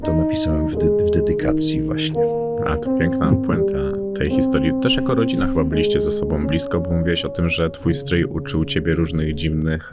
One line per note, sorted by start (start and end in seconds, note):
0.02 0.73 D#4
0.74 1.39 G#3
1.39 2.10 D#3
2.14 2.84 A#3
2.84 3.55 C4
3.55 4.26 G3
4.30 5.70 C4
5.70 6.42 G#3
6.42 7.83 C#4
7.83 9.62 C#3